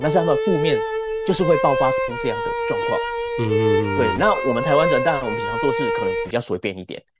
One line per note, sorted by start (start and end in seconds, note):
0.01 1.39 A4
1.39 2.09 C5
2.09 3.49 A#4
3.49 3.83 A4
3.83 4.18 A#4
4.19 5.22 C5
5.22 6.27 A#4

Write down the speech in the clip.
但是他们负面就是会爆发出这样的状况。嗯嗯嗯，对。那我们台湾人，当然我们平常做事可能比较随便一点，